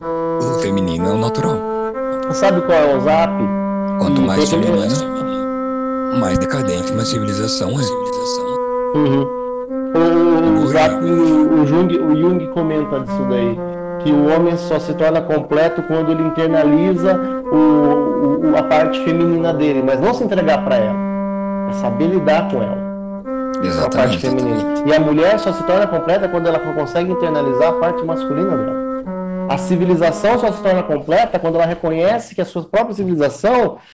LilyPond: \new Staff \with { instrumentName = "bassoon" } { \time 4/4 \tempo 4 = 62 e4 a4 c'4 g4~ | g4 c'2. | b2 c'2~ | c'4 gis8 g8 f2 |
f'8 e'8 d'8 c'8 b4 c'4 | c4 g2. | c'4 d'4 e'4 f'4 | b4 c'4 fis4 gis4 | }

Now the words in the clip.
o feminino é o natural. Sabe qual é o Zap? Quanto E mais feminino, mais decadente uma civilização é. Uhum. O, o. Zap, o, o Jung, o Jung comenta disso daí. Que o homem só se torna completo quando ele internaliza o, o- a parte feminina dele, mas não se entregar para ela. É saber lidar com ela, com a parte Exatamente. feminina. E a mulher só se torna completa quando ela consegue internalizar a parte masculina dela. A civilização só se torna completa quando ela reconhece que a sua própria civilização